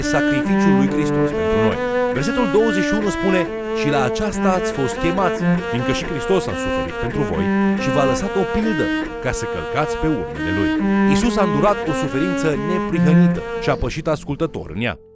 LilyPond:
\new Staff \with { instrumentName = "cello" } { \time 4/4 \tempo 4 = 139 d'4 g4 d4 a4 | b4 cis'4 d'4 e'4 | a2 g8 a8 ais8 c'8 | a8 f8 ais8 c'8 ais4 c'4 |
ais8 gis8 g4 c'4 ais4 | dis'4 ais2. | dis'4 g4 gis4 ais8 c'8 | cis'4 gis4 f4 ais4 | }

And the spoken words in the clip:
sacrificiul lui Hristos pentru noi. Versetul 21 spune, și la aceasta ați fost chemați, fiindcă și Hristos a suferit pentru voi și v-a lăsat o pildă ca să călcați pe urmele lui. Isus a îndurat o suferință neprihănită și a pășit ascultător în ea.